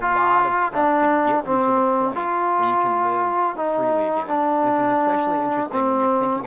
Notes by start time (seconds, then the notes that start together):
0.01 F4
0.73 D4
1.44 C4
2.15 F4
3.56 D#4
4.27 D4
5.71 C4